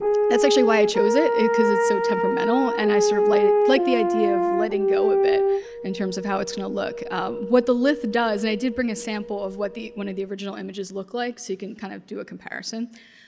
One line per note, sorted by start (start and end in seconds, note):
0.00 0.94 G#4
0.94 2.81 A#4
2.82 3.75 G#4
3.75 4.68 F4
4.70 5.62 G4
5.62 10.29 A#4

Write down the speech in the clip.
that's actually why I chose it, because it's so temperamental, and I sort of like, like the idea of letting go a bit in terms of how it's going to look. Um, what the lith does, and I did bring a sample of what the, one of the original images look like, so you can kind of do a comparison.